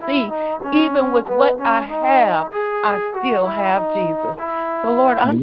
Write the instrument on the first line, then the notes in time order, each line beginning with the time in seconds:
trombone
0.00 E4
0.29 D#4
0.62 C#4
1.27 B3
1.57 C#4
1.88 D#4
2.51 G#4
3.13 F#4
3.43 E4
3.74 D#4
4.38 E4